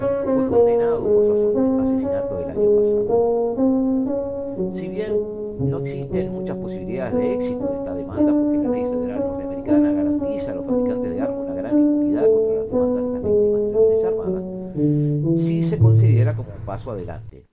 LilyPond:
\new Staff \with { instrumentName = "tuba" } { \time 4/4 \tempo 4 = 118 cis'8 c'8 ais4 gis4 c'4 | cis'4 gis4 ais4 c'4 | cis'4 fis4 gis4 cis4 | fis2 b4 cis'4 |
d'4 b4 cis'4 d'4 | cis'4 b4 cis'4 d'4 | a4 b4 gis4 a4 | fis4 d4 e4 a,4 | }